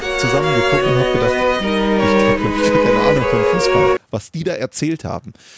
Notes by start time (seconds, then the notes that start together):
0.00 A#3 F#4 C#5 F#5
0.42 F5
0.81 B3 D#5
1.22 B4
1.59 G3 D#4 A#4
1.98 C#5
2.37 G#3 B4
3.18 A#3 G#4 C#5
3.57 F#4 A#4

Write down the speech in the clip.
zusammengeguckt und habe gedacht, ich habe, glaube ich, gar keine Ahnung von Fußball, was die da erzählt haben.